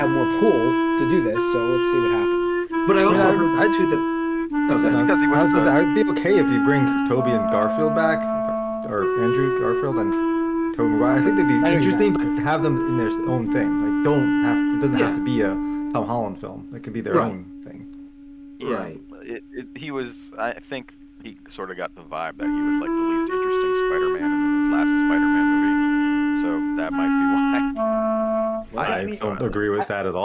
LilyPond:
\new Staff \with { instrumentName = "clarinet" } { \time 4/4 \tempo 4 = 67 e'4. f'4. e'4~ | e'4 d'2 cis'4 | a2 fis'4 e'4 | d'2 e'4 d'4~ |
d'2 cis'2~ | cis'1~ | cis'4 d'8 e'8 fis'4 d'4~ | d'2 cis'4 a4 | }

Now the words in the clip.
have more pull to do this. So let's see what happens. But I also I- heard I- too that. Just because he I was gonna the- say, I'd be okay if you bring Tobey and Garfield back, or Andrew Garfield and Tobey Maguire. I think they'd be I know interesting, but have them in their own thing. Like, don't have it doesn't Yeah. have to be a Tom Holland film. It can be their Right. own thing. Yeah, Right. It, it, he was. I think he sort of got the vibe that he was like the least interesting Spider-Man in his last Spider-Man movie, so that might be why. Well, I I, mean- don't agree with that at all.